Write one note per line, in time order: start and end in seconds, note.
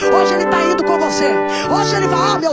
0.00 1.62 G3
0.00 0.43 B3
0.00 0.80 D4
0.00 0.39 G4
0.39 0.81 C4
0.39 0.79 A4
0.80 2.01 D4
0.80 1.61 G4
0.80 1.61 B4
1.61 2.40 D3
1.61 2.40 F#4
1.61 2.40 A4
2.01 2.40 C4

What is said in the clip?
Hoje Ele está indo com você. Hoje Ele vai, ah meu